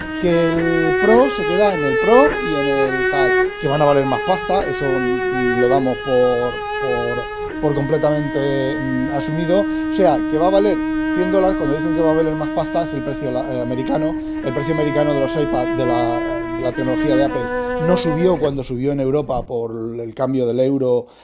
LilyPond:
\new Staff \with { instrumentName = "cello" } { \time 4/4 \tempo 4 = 104 dis'8 e'8 fis'4 gis'4 a'4 | gis'4 fis'4 gis'2 | fis'2 gis'2~ | gis'4 dis'2.~ |
dis'1~ | dis'1~ | dis'4 e'2.~ | e'4 dis'4 b2 | }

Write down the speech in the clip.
Que el Pro se queda en el Pro y en el tal. Que van a valer más pasta, eso lo damos por, por, por completamente mm, asumido. O sea, que va a valer 100 dólares, cuando dicen que va a valer más pasta, es el precio eh, americano. El precio americano de los iPad, de la, de la, tecnología de Apple, no subió cuando subió en Europa por el cambio del euro